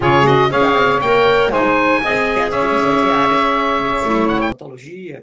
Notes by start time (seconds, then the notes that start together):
0.00 C#3 F4 G#4 C#5
0.23 F#4 D#5
0.49 C#4 G#4 C#5 F5
0.73 C4
1.00 A#3 A#4 G5
1.50 G#3 D#4 C5 G#5
2.02 C4 G#4 D#5
2.50 C#4 C#5 E5
4.03 A3 E4
4.27 F#5
4.41 G5